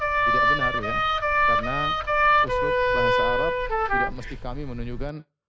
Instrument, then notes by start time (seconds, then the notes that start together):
oboe
0.00 D5
0.81 D#5
1.21 D5
1.62 D#5
2.06 D5
2.47 B4
3.69 A4
3.89 G4